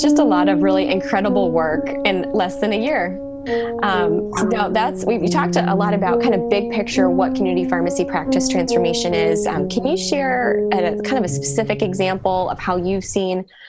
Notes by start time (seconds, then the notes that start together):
0.00 D4
0.85 C#4
1.26 B3
1.73 C#4
3.47 A#3
3.91 G#3
4.36 F#3
5.20 F3
6.05 A#3
6.94 C4
7.81 C#4
8.25 C4
8.67 A#3
9.09 G#3
9.54 F#3
10.41 G#3
11.27 C#3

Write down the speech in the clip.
just a lot of really incredible work in less than a year. Um, now that's we, we talked a lot about kind of big picture what community pharmacy practice transformation is. Um, can you share a, kind of a specific example of how you've seen